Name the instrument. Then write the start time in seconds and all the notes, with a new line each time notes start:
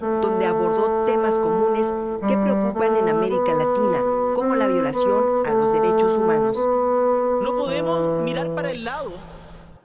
bassoon
0.00 A3
2.21 G3
2.73 A3
3.28 B3
4.38 C4
4.92 B3
5.44 A3
6.54 B3
7.65 E3